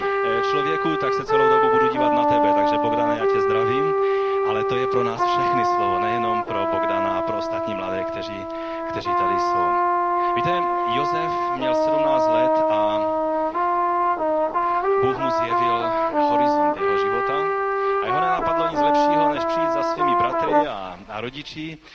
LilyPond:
\new Staff \with { instrumentName = "trombone" } { \time 4/4 \tempo 4 = 93 g'2 a'4 d'4~ | d'4 g'2. | f'2 e'2~ | e'2 f'2~ |
f'2 dis'2~ | dis'4 f'4 dis'8 f'8 g'8 e'8 | f'8 e'8 d'4 g'2 | fis'8 e'8 d'4 e'4 f'8 e'16 d'16 | }